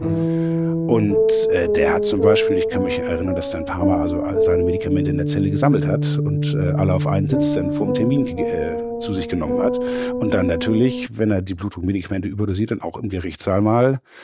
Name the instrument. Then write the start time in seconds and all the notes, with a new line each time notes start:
tuba
0.00 E3
1.08 A3
1.61 G#3
2.18 A3
2.71 B3
3.24 C#4
3.79 D4
4.33 A3
4.84 D3
7.31 D4
7.85 B3
8.36 A#3
9.46 B3